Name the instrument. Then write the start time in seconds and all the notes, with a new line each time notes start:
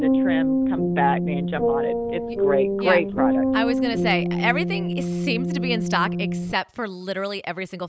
tuba
0.00 C4
0.76 F3
1.58 A#3
2.35 G3
3.16 C4
3.93 F3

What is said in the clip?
the trim comes back, man, jump on it. It's Y- great, yeah. great product. I was gonna say everything seems to be in stock except for literally every single